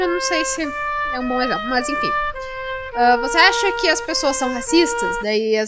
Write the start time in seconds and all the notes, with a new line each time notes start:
0.00 C5
0.62 D5
1.19 D#5
1.78 D5
2.34 C5
2.92 A#4
4.08 C5
4.67 A#4